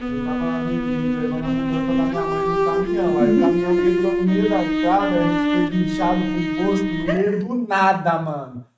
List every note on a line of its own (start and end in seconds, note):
0.00 1.43 B3
1.43 2.13 C4
2.13 2.84 G4
2.86 4.27 F4
4.27 4.98 D#4
4.99 5.70 D4
5.71 7.14 D#4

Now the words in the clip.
Eu tava me, levando a mudança da minha mãe no caminhão. Aí o caminhão quebrou no meio da estrada, a gente foi guinchado pra um posto no meio do nada, mano.